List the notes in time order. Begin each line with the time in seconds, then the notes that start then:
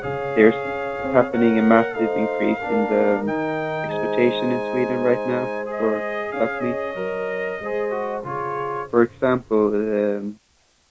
0.00 C#3 G#4 C#5 F5
0.64 C#4
1.02 C4
1.31 A#3 A#4 F#5
1.94 A3 D#4 C5 F5
2.57 D4 A#4
2.64 A#3
3.23 D#3 D#4 G5
3.86 G#3 C5 G#5
5.65 G#4 D#5
6.32 C#4 C#5 F5
6.60 D#5
6.95 F#3 A#4
7.60 G#3 G#4 C5
7.90 F#4
8.23 C#3 F4 G#4 C#5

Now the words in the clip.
There's happening a massive increase in the um, exploitation in Sweden right now for Sapmi. For example, um,